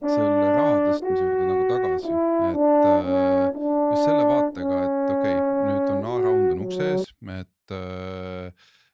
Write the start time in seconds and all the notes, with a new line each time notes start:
0.02 D4
1.01 F#4
2.03 E4
2.53 D4
3.03 C#4
3.54 D4
4.54 C#4
6.06 F#4
6.57 F#3